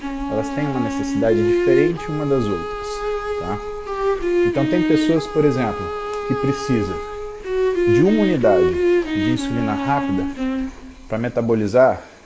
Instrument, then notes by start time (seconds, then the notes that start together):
viola
0.00 C#4
1.27 F4
1.96 G#4
3.86 G4
4.22 F4
4.53 D#4
5.15 G#4
7.44 F#4
7.75 F4
8.05 D#4
8.42 F#4
8.72 F4
9.04 D#4
9.37 C#4
10.36 C4